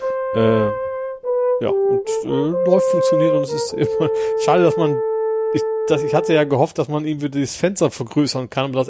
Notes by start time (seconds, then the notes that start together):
0.00 C5
1.23 B4
1.65 G4
2.05 A4
2.28 A#4
2.50 C5
3.48 A#4
3.70 A4